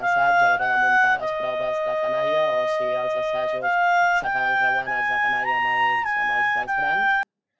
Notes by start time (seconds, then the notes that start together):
0.00 F5
0.58 F#5
1.19 D#5
3.61 F5
4.23 G5
4.85 G#5
5.44 A#5
6.04 G#5
6.66 G5